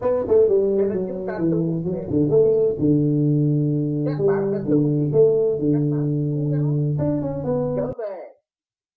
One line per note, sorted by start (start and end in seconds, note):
0.01 0.25 B3
0.27 0.48 A3
0.48 0.93 G3
0.93 1.37 F#3
1.37 1.84 E3
1.84 2.07 F#3
2.10 2.30 D3
2.30 2.76 A3
2.78 4.18 D3
4.18 4.64 G3
4.64 5.11 D3
5.12 5.58 A3
5.58 6.98 D3
6.98 7.21 D4
7.21 7.43 C#4
7.43 7.90 B3